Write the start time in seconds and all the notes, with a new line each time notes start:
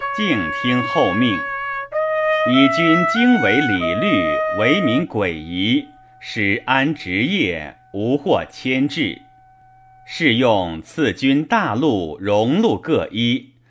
0.00 C#5
1.92 D#5
2.52 E5
3.14 F#5
3.80 D#5
5.05 F#5